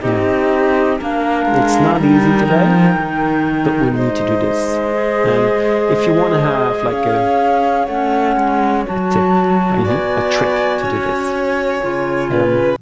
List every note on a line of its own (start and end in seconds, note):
0.00 1.00 C4
0.00 0.98 D#4
0.00 0.99 G4
0.00 0.99 D#5
0.99 1.46 A#3
0.99 1.98 D4
0.99 3.94 A#4
0.99 2.00 F5
1.46 1.95 G#3
1.98 2.47 G3
1.98 4.93 D#4
1.98 3.94 G5
2.47 2.96 F3
2.97 3.92 D#3
3.92 6.87 G#3
3.92 6.89 C5
3.92 6.89 D#5
4.93 7.88 G#4
6.89 7.87 C#4
6.89 9.84 C#5
6.89 7.84 F5
7.84 8.36 A3
7.84 8.86 C#4
7.84 8.83 F#5
8.36 8.85 G#3
8.86 9.85 F#3
8.86 11.81 F#4
8.86 9.84 A5
9.84 10.82 B3
9.84 10.82 D5
9.84 12.76 G#5
10.82 11.80 C#4
10.82 12.30 C#5
11.82 12.76 C#3
11.82 12.76 F4
12.31 12.76 B4